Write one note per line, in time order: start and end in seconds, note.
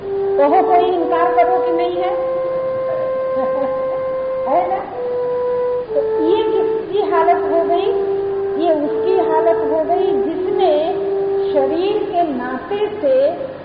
0.00 0.44 G4
0.44 0.93 A4
0.96 1.92 B4
1.92 4.87 C5
4.92 5.86 B4
5.86 6.85 A4
6.88 8.82 G4
8.82 9.80 A4
9.81 10.30 G4
10.32 10.81 F#4
10.82 11.81 G4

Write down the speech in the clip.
कहो कोई इनकार करो कि नहीं है? है ना? तो ये किसकी हालत हो गई? ये उसकी हालत हो गई जिसने शरीर के नाते से